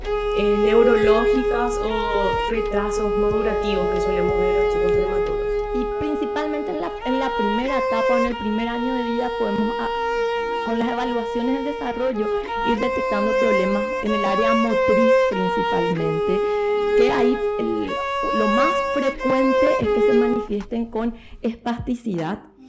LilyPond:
\new Staff \with { instrumentName = "violin" } { \time 4/4 \tempo 4 = 94 gis'2. ais'4 | gis'1~ | gis'2. ais'4 | c''4 ais'2.~ |
ais'2. gis'8 ais'8 | c''2 cis''4 c''4 | ais'4 gis'2. | cis''2 c''4 gis'4 | }